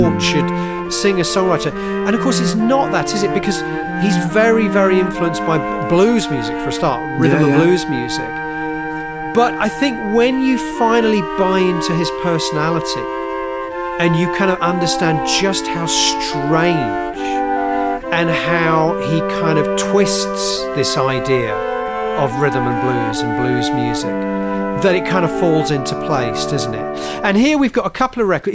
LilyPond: <<
  \new Staff \with { instrumentName = "flute" } { \time 4/4 \tempo 4 = 70 c''4 d''4 dis''4 f''4 | g''4 dis''4 f''2 | g''1 | ais''1 |
a''4 g''4 a''4 f''4 | g''8 f''8 e''4 d''2 | e''4 fis''4 g''4 fis''4 | e''2 d''2 | }
  \new Staff \with { instrumentName = "flute" } { \time 4/4 a'4 ais'2.~ | ais'2 c''4 ais'4~ | ais'1~ | ais'4 dis''8 cis''8 c''2~ |
c''4. ais'8 a'2 | g'4 c''4 b'2 | c''2 b'4 a'4 | b'4 a'8 g'8 fis'2 | }
  \new Staff \with { instrumentName = "clarinet" } { \time 4/4 f'2 g'4 f'4~ | f'8 dis'16 d'16 dis'2 d'4 | dis'1~ | dis'8 f'8 g'2. |
f'4 e'2 f'4 | d'4 e'8 f'8 g'2~ | g'4 a'4 d'2~ | d'4 cis'4 a2 | }
  \new Staff \with { instrumentName = "cello" } { \time 4/4 f4 ais8 a8 g8 f8 dis8 d8 | dis8 f8 g4 gis4 ais4 | dis1 | dis'8 d'8 dis'4 e'2 |
f'4 c'4 cis'4 d'4 | b4 c'4 g2 | c'4 b8 a8 b8 cis'8 d'4 | g4 a4 d2 | }
>>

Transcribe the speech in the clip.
tortured singer songwriter. And of course, it's not that, is it? Because he's very, very influenced by blues music for a start, rhythm Yeah, and yeah. blues music. But I think when you finally buy into his personality and you kind of understand just how strange and how he kind of twists this idea of rhythm and blues and blues music, that it kind of falls into place, doesn't it? And here we've got a couple of records.